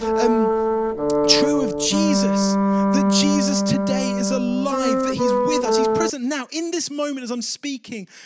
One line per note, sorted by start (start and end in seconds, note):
0.00 0.94 A3
0.96 1.89 D3
1.89 4.69 G3
4.69 5.16 C4
5.16 5.62 B3
5.62 6.09 A3